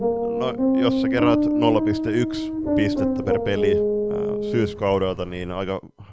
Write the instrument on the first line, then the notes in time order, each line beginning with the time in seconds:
tuba
0.00 A#3
0.57 C4
1.17 D4
1.75 D#4
2.66 D4
2.95 C4
3.26 A#3
3.54 G#3